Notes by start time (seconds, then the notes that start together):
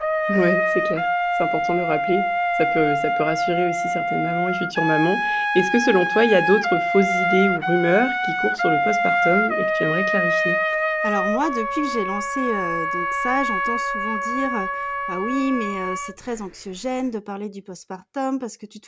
0.00 D#5
0.96 F5
4.74 G#5
6.63 F5
7.61 F#5
8.58 F5
9.49 D#5
11.41 C#5